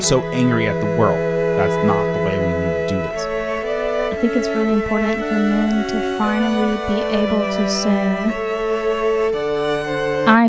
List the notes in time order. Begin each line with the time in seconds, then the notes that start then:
0.00 E3 G#4 B4 E5
3.12 A3 A4 C#5
3.61 B3 D5
4.16 C#4 E5
4.70 A3
5.18 D4 F#5
5.69 C#4 F#4
6.22 B3 B4 D5
6.72 A3
7.24 G3 E5
8.28 A3 A4 C#5
9.32 D3 D5 F#5
9.85 C5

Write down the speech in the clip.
so angry at the world. That's not the way we need to do this. I think it's really important for men to finally be able to say, I